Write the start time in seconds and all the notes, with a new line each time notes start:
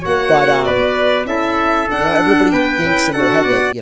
0.00 A#3 F#4 C#5 F#5
0.64 B3 B4 D5
1.25 C#4 E4 A4 E5
1.87 D4 F#5
2.51 B3 B4 G5
2.81 C#4 E4
3.11 D4 F#4 A4 F#5
3.43 B3 D5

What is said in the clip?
But um, you know, everybody thinks in their head that you